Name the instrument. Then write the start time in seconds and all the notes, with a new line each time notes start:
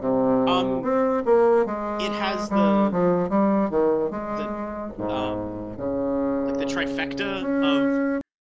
bassoon
0.00 C3
0.82 C4
1.25 A#3
1.65 G#3
2.49 G3
2.91 F3
3.29 G3
3.69 D#3
4.10 G#3
4.97 G#2
5.76 C#3
7.39 C#4